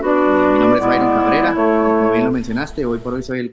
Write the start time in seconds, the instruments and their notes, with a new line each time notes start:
0.00 bassoon B3, clarinet D4 F#4, flute D5
0.78 bassoon G#3, clarinet B3 E4
1.54 clarinet A3, bassoon A3, flute C#5